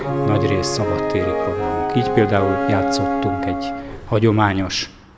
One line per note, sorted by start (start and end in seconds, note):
0.00 0.78 C#3
0.00 0.79 F4
0.00 3.85 G#4
0.00 0.76 C#5
0.76 1.17 C4
0.76 1.17 D#4
0.76 1.53 D#5
1.19 1.53 A#3
1.19 1.56 C#4
1.53 1.92 C4
1.53 1.95 D#4
1.53 2.32 F#5
1.96 2.33 G#3
1.96 2.33 C4
2.32 3.86 C#4
2.32 3.87 C#4
2.32 3.86 F5